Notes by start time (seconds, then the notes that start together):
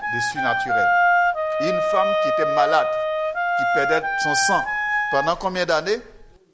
0.00 G#5
0.35 G5
0.67 F5
1.34 D#5
3.33 F5
4.01 G5
4.65 G#5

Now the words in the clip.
de surnaturel. Une femme qui était malade, qui perdait son sang pendant combien d'années?